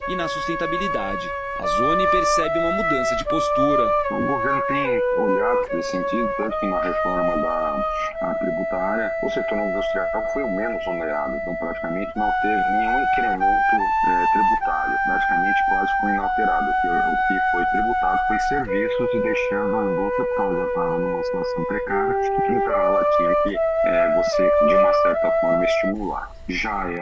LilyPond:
\new Staff \with { instrumentName = "flute" } { \time 4/4 \tempo 4 = 74 cis''2 d''4 e''4 | d''4 cis''4 b'4 cis''4 | dis''2 e''2~ | e''2. fis''4~ |
fis''8 g''8 a''4 g''2 | fis''2. b'4~ | b'2. g'4 | d''4 e''4 d''4 e''4 | }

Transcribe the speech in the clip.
e na sustentabilidade. A Zone percebe uma mudança de postura. O governo tem olhado para esse sentido, tanto que na reforma da tributária, o setor industrial foi o menos onerado, então praticamente não teve nenhum incremento é, tributário, praticamente quase ficou inalterado. O que, o que foi tributado foi serviços e deixando a indústria, porque ela já estava numa situação precária, então ela tinha que é, você, de uma certa forma, estimular. Já é